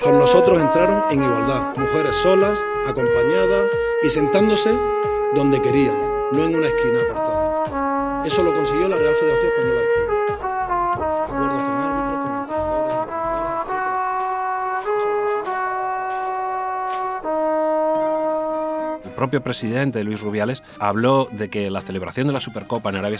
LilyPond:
\new Staff \with { instrumentName = "trombone" } { \time 4/4 \tempo 4 = 101 b4 dis'4 cis'4 gis'4~ | gis'4 ais'2 gis'4~ | gis'2. ais'4 | dis'4 cis'4 gis'4 ais'4~ |
ais'4 gis'8 fis'8 f'8 dis'8 cis'4~ | cis'4 dis'4 e'4 fis'4~ | fis'4 gis'4 fis'2~ | fis'4 dis'2. | }